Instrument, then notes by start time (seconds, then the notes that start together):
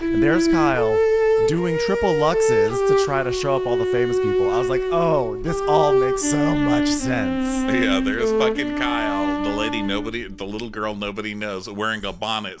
viola
0.00 E4
0.74 A4
1.58 A#4
2.31 A4
2.70 G4
3.08 F#4
5.46 G4
6.21 D4
6.99 C4
8.18 A3
8.55 D4